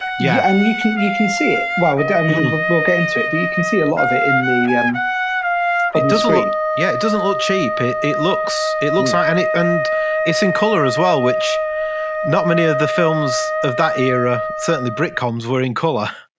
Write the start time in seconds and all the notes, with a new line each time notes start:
0.00 F#5
0.97 F5
1.97 D#5
3.96 F5
4.42 F#5
4.67 G#5
4.94 F#5
5.43 F5
5.93 D#5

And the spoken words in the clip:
Yeah. and you can you can see it. Well, I mean, we'll, we'll get into it, but you can see a lot of it in the um, it doesn't screen. look yeah, it doesn't look cheap. It it looks it looks Mm. like and it and it's in colour as well, which not many of the films of that era, certainly Britcoms, were in colour.